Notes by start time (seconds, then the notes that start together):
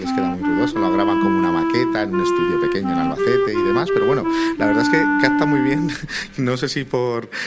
0.00 C4
0.39 D4
0.72 E4
2.09 F4
2.79 C4
3.15 G4
3.51 F4
3.85 G4
4.20 E4
4.56 D4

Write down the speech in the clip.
les queda muy ruidoso, lo graban como una maqueta en un estudio pequeño en Albacete y demás, pero bueno, la verdad es que capta muy bien, no sé si por